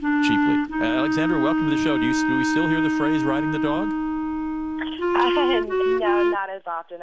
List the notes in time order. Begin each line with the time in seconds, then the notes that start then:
0.00 D4
0.68 D#4
4.98 F4
5.67 F#4
6.02 F4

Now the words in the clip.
cheaply. Uh, Alexandra, welcome to the show. Do, you, do we still hear the phrase riding the dog? Uh, no, not as often.